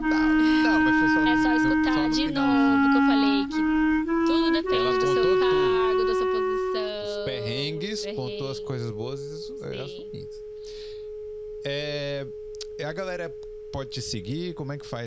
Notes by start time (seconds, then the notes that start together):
0.00 D#4
2.32 C#4
3.48 D#4
4.04 E4
4.63 F#4
6.90 G#4